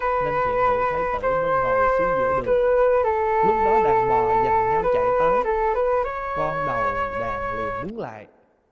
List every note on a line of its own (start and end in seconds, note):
0.00 1.20 B4
1.21 2.43 C5
2.45 3.04 B4
3.04 4.82 A4
4.82 5.43 B4
5.44 5.74 A4
5.74 6.04 B4
6.04 7.86 C#5